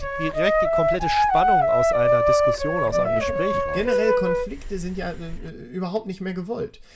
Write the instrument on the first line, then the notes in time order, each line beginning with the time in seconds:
flute
0.00 C#5
0.33 D#5
0.64 E5
1.00 G#5
1.29 F#5
1.61 E5
1.92 D5
2.58 C#5
2.91 D5
3.04 E5
3.20 C#5
3.84 B4